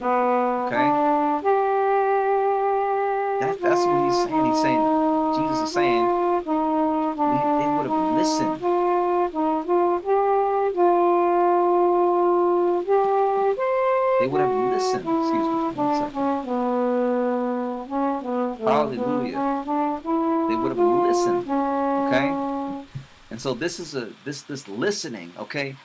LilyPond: \new Staff \with { instrumentName = "saxophone" } { \time 4/4 \tempo 4 = 84 b4 d'4 g'2~ | g'4 f'4 dis'2 | f'4 dis'4 d'4 dis'4 | f'4 dis'8 f'8 g'4 f'4~ |
f'2 g'4 c''4 | fis'4 e'4 d'8 cis'8 b4~ | b4 cis'8 b8 a8 b8 cis'8 d'8 | e'4 f'4 cis'2 | }